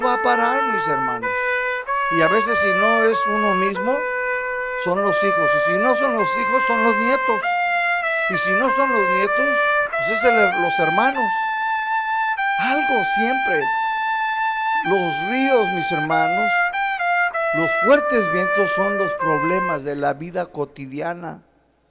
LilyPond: \new Staff \with { instrumentName = "trumpet" } { \time 4/4 \tempo 4 = 97 a'2 b'4 cis''4 | d''4 cis''4 b'2 | d''2 c''2 | f''4 e''8 d''8 c''4 d''4 |
e''8 f''8 g''4 a''2 | g''2 a''2 | g''2 f''4 g''8 f''8 | e''4 d''2 c''4 | }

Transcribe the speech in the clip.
va a parar, mis hermanos. Y a veces si no es uno mismo, son los hijos. Y si no son los hijos, son los nietos. Y si no son los nietos, pues es los hermanos. Algo siempre. Los ríos, mis hermanos, los fuertes vientos son los problemas de la vida cotidiana.